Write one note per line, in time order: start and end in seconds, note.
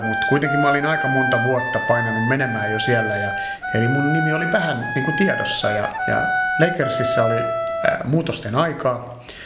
0.00 0.40 G5
0.43 0.79 F5
0.79 1.56 G5
1.56 2.36 A5
2.38 3.58 G5
3.61 4.79 F#5
4.79 5.59 G#5
5.60 5.80 F#5
5.80 5.90 G#5
5.92 6.77 F#5
5.92 5.97 A5
6.80 8.00 E5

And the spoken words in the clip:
mutta kuitenkin mä olin aika monta vuotta painanut menemään jo siellä, ja, eli mun nimi oli vähän niin kuin tiedossa, ja, ja Lakersissa oli ää, muutosten aikaa,